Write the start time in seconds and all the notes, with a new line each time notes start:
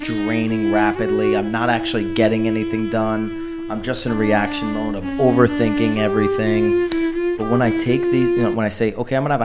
0.00 D#4
0.49 E4
0.95 F#4
1.42 E4
4.06 D4
5.01 C#4
5.47 D4
5.95 G4
6.43 F4
6.90 E4
7.13 F4
7.41 G4
7.62 E4
7.86 F4